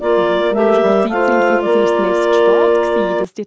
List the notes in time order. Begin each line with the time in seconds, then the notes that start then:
0.00 A#3 F4 A#4 D5
0.54 A3 G4 E5
0.82 G3
1.08 A3 F4 C5 F5
1.61 A#3 A#4 D5